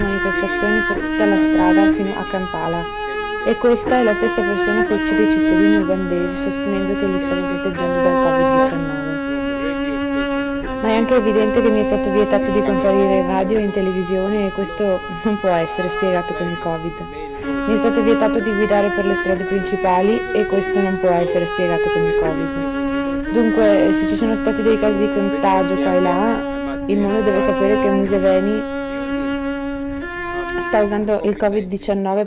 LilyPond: \new Staff \with { instrumentName = "cello" } { \time 4/4 \tempo 4 = 62 f'4 dis'4 gis'2 | f'4 dis'4 cis'2 | c'4 cis'2 c'4~ | c'2 gis'2~ |
gis'2 cis'4 f'4 | fis'2 gis'4 cis'4 | dis'4 cis'2. | c'4 cis'2 f'4 | }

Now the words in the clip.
manifestazioni per tutta la strada fino a Kampala e questa è la stessa persona che uccide i cittadini ugandesi sostenendo che li stava proteggendo dal Covid-19. Ma è anche evidente che mi è stato vietato di comparire in radio e in televisione e questo non può essere spiegato con il Covid. Mi è stato vietato di guidare per le strade principali e questo non può essere spiegato con il Covid. Dunque, se ci sono stati dei casi di contagio qua e là, il mondo deve sapere che Museveni sta usando il Covid-19